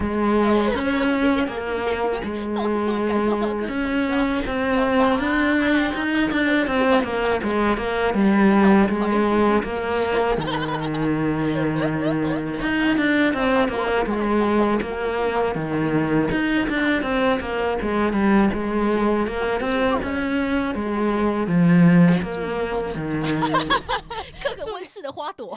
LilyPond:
\new Staff \with { instrumentName = "cello" } { \time 4/4 \tempo 4 = 81 gis4 cis'4 ais4 gis4~ | gis4 cis'4 c'4 d'4 | dis'8 d'8 c'8 ais8 gis8 ais8 g4 | gis4 ais4 dis2~ |
dis4 dis'8 d'8 c'8 ais8 gis4 | ais4 dis4 dis'8 d'8 c'8 ais8 | gis8 g8 gis4 ais8 c'8 cis'4 | gis4 f4 ais4 dis4 | }